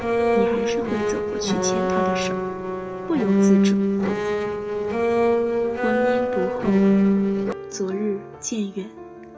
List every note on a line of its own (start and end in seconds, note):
0.00 0.86 A#3
0.86 1.48 G#3
1.48 3.18 F#3
3.18 4.04 G3
4.06 4.91 G#3
4.91 5.75 A#3
5.75 6.61 B3
6.62 7.48 G3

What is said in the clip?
你还是会走过去牵他的手，不由自主。光阴不厚，昨日渐远，